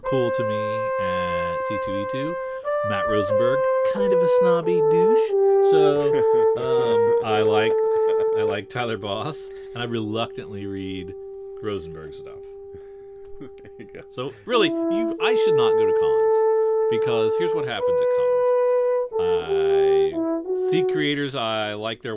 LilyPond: \new Staff \with { instrumentName = "horn" } { \time 4/4 \tempo 4 = 91 c''1 | d''4 c''4 b'4 a'4 | g'4 a'4 ais'4 a'4~ | a'4 g'2.~ |
g'1~ | g'2 e'4 a'4~ | a'2. b'4~ | b'4 a'8 g'4 e'8 fis'4 | }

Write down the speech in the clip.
cool to me at C2E2. Matt Rosenberg, kind of a snobby douche. So um, I like I like Tyler Boss, and I reluctantly read Rosenberg stuff. so really, you I should not go to cons because here's what happens at cons I see creators, I like their